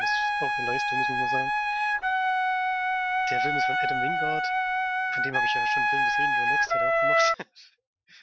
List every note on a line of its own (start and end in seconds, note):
0.00 2.00 G#5
2.01 5.32 F#5
5.32 6.66 G#5
6.69 7.34 E5